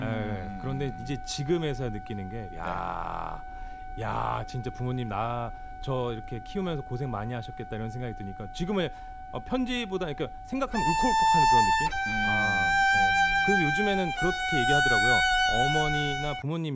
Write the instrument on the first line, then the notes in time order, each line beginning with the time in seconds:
violin
0.00 F#5
10.74 A5
11.91 G5
14.16 F#5